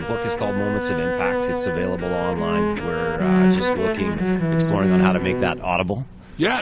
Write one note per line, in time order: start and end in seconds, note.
0.00 0.38 A#3
0.38 1.98 B3
2.00 2.36 A#3
2.36 2.76 G#3
2.79 3.19 A#3
3.19 3.58 F#3
3.58 3.76 B3
3.76 3.96 A3
3.98 4.18 G#3
4.19 4.39 F#3
4.39 4.77 E3
4.77 5.16 F#3
5.16 5.56 B2